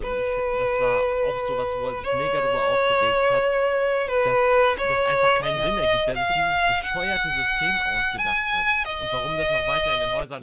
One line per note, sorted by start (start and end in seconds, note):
0.02 2.03 B4
2.03 4.08 C#5
4.08 4.76 B4
4.78 5.42 C#5
5.42 6.10 D#5
6.15 6.83 F5
6.83 8.18 F#5
8.18 8.85 G#5
8.85 10.21 D#5